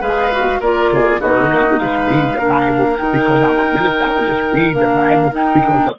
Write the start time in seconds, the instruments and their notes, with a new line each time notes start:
0.00 bassoon G#3, clarinet G#4, oboe B4, flute F5
0.31 clarinet F#4
0.60 bassoon A#3, clarinet F4, oboe A#4, flute D5
0.94 oboe G#4
1.20 bassoon B3, clarinet D#4, oboe F#4, flute D#5
1.50 bassoon A#3
1.78 bassoon G#3, oboe B4, flute F5
2.37 bassoon A#3, clarinet D4, oboe A#4
2.96 bassoon D#3, clarinet D#4, flute G5
4.72 bassoon A#3, clarinet D4, flute F5
5.31 clarinet D#4, bassoon D#4, flute G5
5.60 clarinet D4